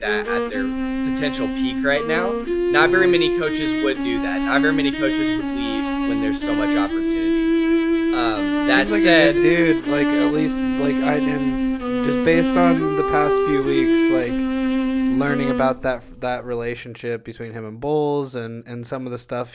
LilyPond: \new Staff \with { instrumentName = "viola" } { \time 4/4 \tempo 4 = 122 gis8 ais8 c'2. | ais4 f'2 dis'4 | cis'2 dis'4 cis'4~ | cis'4 d'4 e'2~ |
e'4 d'4 e'4 f'8 e'8 | d'4 c'2. | b4 c'4 g'4.~ g'16 f'16 | e'4 c'2 b4 | }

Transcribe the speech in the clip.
that at their potential peak right now. Not very Mhm. many coaches would do that. Not very many coaches would leave when there's so much opportunity. Um, that like a said, dude. Like at least like I and just based on the past few weeks, like learning about that that relationship between him and Bowles and and some of the stuff